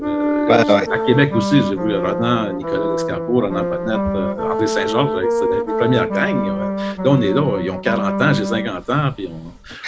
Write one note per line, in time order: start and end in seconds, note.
0.00 0.85 D4
0.85 1.28 A3
1.30 1.73 G3
1.75 2.60 F3
2.60 3.47 E3
3.48 3.91 F3
3.91 4.35 G3
4.36 5.21 A3
5.21 5.64 A#3
5.65 6.08 A3
6.08 6.95 G3
6.96 7.83 F#3
7.83 8.70 G3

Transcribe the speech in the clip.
Euh, à Québec aussi, j'ai vu Ronan, Nicolas Descarbeau, Ronan Bonnette, euh, André Saint-Georges, c'était des premières gangs. Là, on est là, ils ont 40 ans, j'ai 50 ans, puis on,